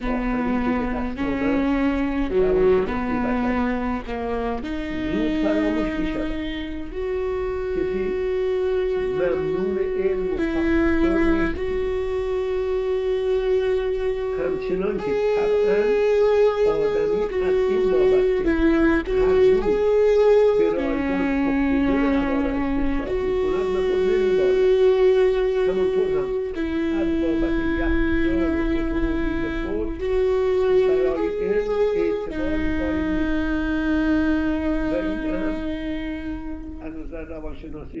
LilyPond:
\new Staff \with { instrumentName = "viola" } { \time 4/4 \tempo 4 = 52 b4 cis'4 fis8 b4 ais8 | dis'2 fis'2~ | fis'4 e'4 fis'2~ | fis'4 gis'2 fis'4 |
e'8 fis'8 gis'4 cis'2 | fis'2. e'4~ | e'2 fis'4 gis'4 | dis'1 | }